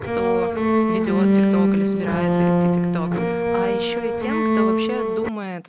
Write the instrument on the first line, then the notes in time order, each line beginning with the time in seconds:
double bass
0.05 A#3
0.55 A3
1.04 G3
2.10 F3
3.17 A#3
4.21 A3